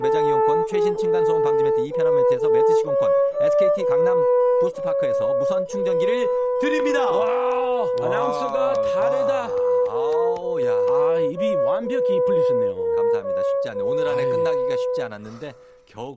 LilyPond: \new Staff \with { instrumentName = "horn" } { \time 4/4 \tempo 4 = 127 a'4. gis'8 a'2 | b'4 a'4 cis''4 d''4 | b'2 cis''2 | b'1~ |
b'2 cis''2 | b'4 ais'4 b'2 | cis''4 b'2 ais'4 | cis''4 b'2. | }